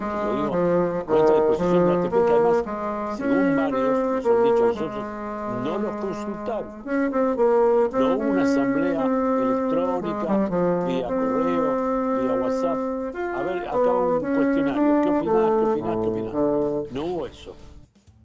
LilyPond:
\new Staff \with { instrumentName = "bassoon" } { \time 4/4 \tempo 4 = 114 gis4 f4 dis4 f4 | ais4 gis4 cis'4 c'4 | ais4 gis2.~ | gis4 cis'8 c'8 ais4 c'8 cis'8~ |
cis'4 c'2 gis8 g8 | f4 c'2.~ | c'4 f'4 b4 cis'4 | d'4 a4 a,4 d4 | }